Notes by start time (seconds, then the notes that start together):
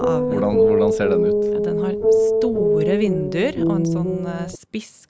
0.00 B3
0.51 A3
0.99 G#3
2.02 A3
2.54 G#3
3.04 F#3
3.56 E3
4.03 F#3